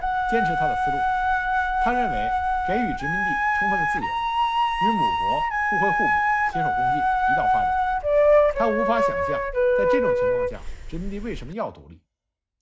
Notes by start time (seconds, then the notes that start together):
0.00 F#5
2.99 G#5
4.00 A#5
5.50 G#5
6.51 F#5
8.02 D5
8.54 C#5
9.53 B4